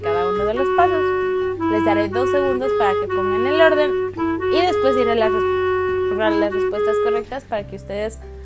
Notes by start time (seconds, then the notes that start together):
0.00 G#4
0.53 F#4
1.56 E4
2.09 F#4
2.60 G#4
3.06 F#4
4.15 E4
4.38 F#4
4.65 G#4
5.18 F#4
6.21 E4
6.48 F#4
6.71 G#4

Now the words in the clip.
cada uno de los pasos. Les daré dos segundos para que pongan el orden y después diré las, las respuestas correctas para que ustedes